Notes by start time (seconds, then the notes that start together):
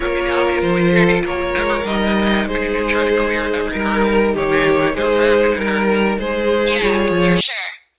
0.00 A#3 F4 A#4 C#5
0.61 F3 C5
0.91 A4
1.24 A#3 A#4 C#5
1.56 G#3
1.84 G3 D#4 D#5
2.45 G#3 G#4 C5
3.72 G3 A#4
4.34 D#3 G4 C#5
4.93 G#3 G#4 C5
5.56 G3 A#4
6.18 G#3 G#4 C5
6.81 G3 F4 C#5
7.10 F3